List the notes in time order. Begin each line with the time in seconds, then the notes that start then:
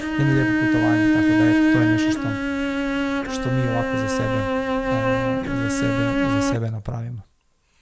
0.00 D#4
2.15 C#4
3.25 C4
5.46 C#4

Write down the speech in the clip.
jedno lijepo putovanje, tako da eto, to je nešto što, što mi ovako za sebe, uh, za sebe, za sebe napravimo.